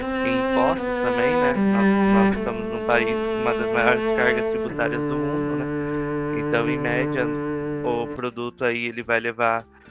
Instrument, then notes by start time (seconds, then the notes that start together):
cello
0.00 C4
0.77 B3
1.54 G3
2.34 A3
4.69 D3